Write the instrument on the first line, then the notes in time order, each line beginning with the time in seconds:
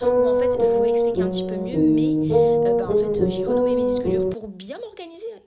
tuba
0.01 B3
0.58 A#3
1.16 F#3
1.73 D#3
2.29 A#3
2.88 G#3
3.19 F#3
3.46 B3
4.05 F#3